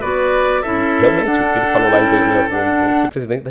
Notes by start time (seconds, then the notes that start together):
0.00 B3 F#4 B4 D5
0.61 C#4 E4 A4 E5
1.25 D4 F#5
1.86 C#4 E4 G5
2.48 D4 F#5